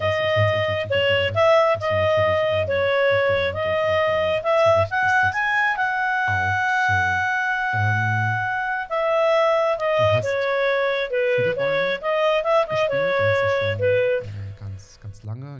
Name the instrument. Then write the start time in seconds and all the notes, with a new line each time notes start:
clarinet
0.00 D#5
0.89 C#5
1.34 E5
1.80 D#5
2.67 C#5
3.53 D#5
4.42 E5
4.90 F#5
5.32 G#5
5.76 F#5
8.89 E5
9.77 D#5
10.22 C#5
11.10 B4
11.56 C#5
12.01 D#5
12.43 E5
12.67 D#5
12.88 C#5
13.79 B4